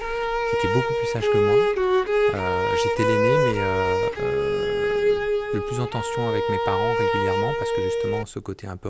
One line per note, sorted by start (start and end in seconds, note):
0.00 1.18 A#4
1.20 1.76 G#4
1.76 2.05 F#4
2.06 2.35 G#4
2.38 2.96 A#4
2.96 3.53 B4
3.53 4.12 A#4
4.15 5.91 G#4
5.91 8.23 A#4